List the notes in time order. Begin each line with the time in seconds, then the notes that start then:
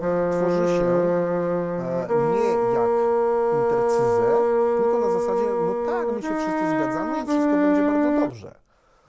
0.00 F3
2.07 A#3
6.21 D#4
7.26 D4